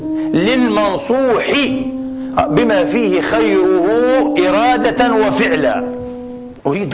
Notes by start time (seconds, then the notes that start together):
0.00 D#4
0.82 C#4
1.66 C4
2.44 D4
3.28 D#4
4.10 D4
4.95 C4
5.73 B3